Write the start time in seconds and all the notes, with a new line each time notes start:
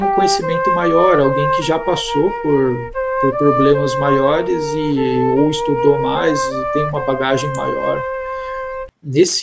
0.00 G4
0.41 C5
0.81 D5
1.21 C5
1.61 A#4
2.93 C5
3.31 D5
3.73 C5
4.33 A#4
4.96 A4
5.35 A#4
6.15 C5
6.50 D5
6.96 C5